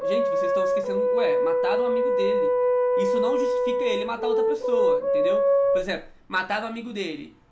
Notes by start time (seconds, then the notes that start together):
0.00 C#5
0.84 B4
4.18 A4
4.61 B4
5.00 C#5